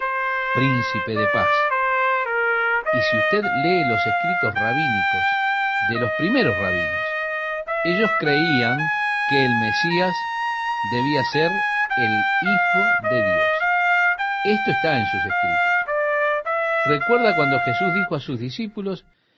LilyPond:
\new Staff \with { instrumentName = "trumpet" } { \time 4/4 \tempo 4 = 106 c''2 d''4 c''4 | ais'4 dis''4 f''2 | g''2~ g''8 dis''4.~ | dis''4. e''4 fis''4 gis''8~ |
gis''4. ais''2~ ais''8 | gis''4 g''4 f''4 dis''4 | f''4 g''2 f''4 | d''4 e''4 f''2 | }